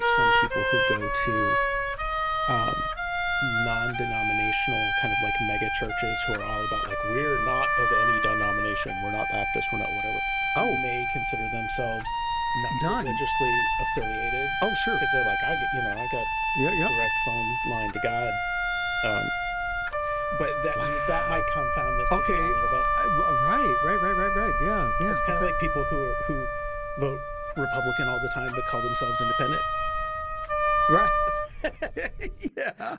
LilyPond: \new Staff \with { instrumentName = "oboe" } { \time 4/4 \tempo 4 = 61 ais'8 c''8 cis''4 dis''4 f''4 | g''2 f''8 dis''8 d''4~ | d''4 g''2.~ | g''16 ais''4 a''4 g''4.~ g''16~ |
g''16 a''2 f''4.~ f''16~ | f''16 d''2.~ d''8.~ | d''1 | f''4 dis''2 d''4 | }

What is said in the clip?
some people who go to um, non denominational kind of like mega churches who are all about like, we're not of any denomination. We're not Baptist. We're not whatever. Oh. May consider themselves not None. religiously affiliated Oh, sure. because they're like, I get, you know, I got Yeah, yeah. direct phone line to God. Um, but that that might confound this Okay. I- right, right, right, right, right. Yeah, yeah. It's kind of like people who are, who vote Republican all the time but call themselves independent, right. yeah.